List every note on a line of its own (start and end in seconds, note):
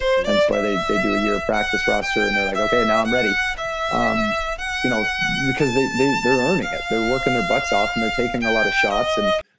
0.00 0.24 C5
0.24 0.49 D5
0.52 1.53 E5
1.53 2.01 F#5
2.01 2.52 G5
2.54 3.05 E5
3.05 3.55 F#5
3.57 4.58 E5
4.58 5.59 F#5
5.59 6.61 A5
6.62 8.40 F5
8.41 8.90 G5
8.90 9.41 D#5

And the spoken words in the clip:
Mm-hmm. That's why they they do a year of practice roster and they're like, okay, now I'm ready. Um, you know, because they they they're earning it. They're working their butts off and they're taking a lot of shots. And